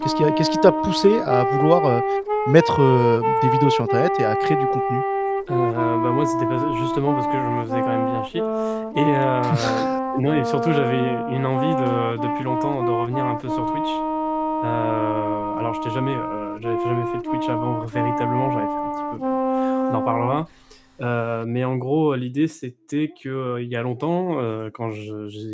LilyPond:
\new Staff \with { instrumentName = "saxophone" } { \time 4/4 \tempo 4 = 94 dis'2 g'4. gis'8 | ais'4 a'4 g'2~ | g'8 f'8 e'2 d'4 | c'4 a4 d'4 c'4 |
ais2 c'4 d'8 dis'8 | f'8 d'8 dis'2.~ | dis'2 f'4 dis'4 | d'2 c'2 | }